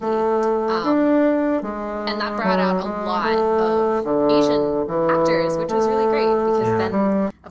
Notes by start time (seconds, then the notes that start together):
0.00 A3
0.83 D4
1.62 G#3
2.43 F#3
2.83 G#3
3.21 A3
4.04 D3
4.87 E3
5.68 A3
6.90 G3